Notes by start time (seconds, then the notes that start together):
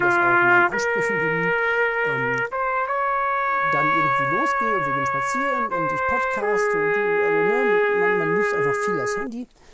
0.00 F4
0.72 A#4
2.51 C5
2.87 C#5
5.70 C5
6.42 G#4